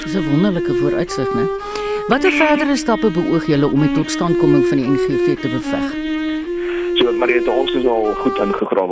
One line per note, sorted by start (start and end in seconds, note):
0.00 0.53 D#4
0.53 1.07 F4
1.07 1.59 G4
1.59 2.13 G#4
2.16 2.69 D4
2.69 3.75 D#4
3.75 4.02 C#4
4.03 4.25 D#4
4.25 4.79 F4
4.84 5.10 F#4
5.10 5.36 F4
5.37 5.62 D#4
5.62 5.89 C#4
5.89 6.43 D#4
6.44 8.04 F4
8.04 8.58 G4